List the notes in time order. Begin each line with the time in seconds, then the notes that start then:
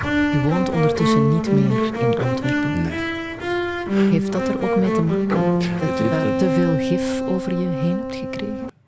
0.03 D4
0.49 C4
0.72 A#3
0.97 A3
1.45 G3
1.69 A3
1.95 A#3
2.22 C4
2.42 D4
2.90 E4
3.40 F4
3.86 G3
4.35 C4
4.59 A#3
4.85 A3
5.07 G3
5.34 F3
5.79 C4